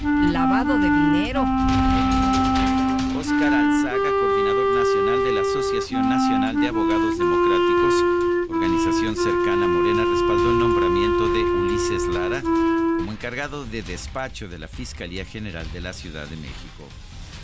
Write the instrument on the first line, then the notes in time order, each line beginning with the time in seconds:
clarinet
0.00 D4
0.32 C4
0.62 D4
1.32 C4
3.24 D4
3.90 G4
5.89 C4
6.51 D4
6.70 E4
7.16 F4
8.48 E4
9.14 F4
12.40 E4